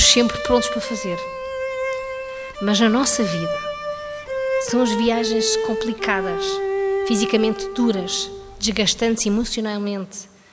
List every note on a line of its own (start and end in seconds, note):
0.00 0.82 D5
0.82 2.53 C5
2.54 4.26 D5
4.27 4.66 C5
4.66 5.09 A#4
5.12 5.97 A4
5.97 8.54 G4